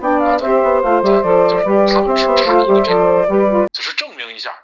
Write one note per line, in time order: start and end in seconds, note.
0.00 0.41 B3
0.00 0.42 D4
0.00 0.40 D5
0.00 0.19 G5
0.19 0.39 F5
0.40 0.62 C4
0.40 0.83 G4
0.40 1.62 C5
0.40 0.81 E5
0.63 0.83 B3
0.82 1.02 A3
0.82 1.02 F4
0.82 1.02 F5
1.02 1.22 G3
1.02 1.22 G4
1.02 1.22 E5
1.22 1.64 F3
1.22 1.63 A4
1.22 2.04 D5
1.62 2.05 G3
1.62 2.46 G4
1.62 2.03 B4
2.05 2.25 C4
2.05 3.27 C5
2.05 2.45 E5
2.25 2.44 B3
2.44 2.65 A3
2.44 2.64 F4
2.44 2.65 F5
2.64 2.87 G3
2.64 2.83 G4
2.64 2.88 E5
2.83 3.28 F3
2.83 3.24 A4
2.83 3.68 D5
3.27 3.68 G3
3.27 3.47 G4
3.27 3.68 B4
3.48 3.68 F4